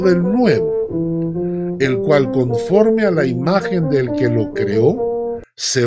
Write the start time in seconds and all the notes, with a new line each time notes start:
0.00 C4
0.23 B3
0.43 A3
0.90 E3
1.34 F3
1.82 G3
2.23 C4
2.48 A#3
2.70 A3
3.15 F3
3.60 A#3
3.82 C4
4.07 D4
4.53 G3
4.70 A3
4.96 A#3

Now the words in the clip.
del nuevo, el cual conforme a la imagen del que lo creó, se